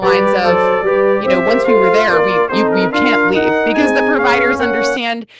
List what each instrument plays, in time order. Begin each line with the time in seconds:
0.01 tuba G3, trombone G4, horn B4, trumpet D5
0.42 tuba F#3, trombone A4, horn C5
0.82 tuba G3, trombone G4, horn B4
1.22 tuba C4, horn C5, trumpet E5
1.46 tuba A#3
1.64 tuba A3, trombone F4, trumpet F5
2.08 tuba A#3, horn A#4, trumpet D5
2.48 tuba C4, trombone D#4, horn A4, trumpet C5
2.71 trumpet A#4
2.91 tuba D4, trombone F4, horn A#4, trumpet F5
3.33 tuba D#4, trombone D#4, trumpet F#5
3.73 tuba C4, horn G#4, trumpet G#5
4.15 trombone C#4, tuba C#4, trumpet F5
4.35 tuba B3
4.57 tuba A#3, horn C#5, trumpet F#5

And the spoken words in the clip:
lines of you know once we were there we you you can't leave because the providers understand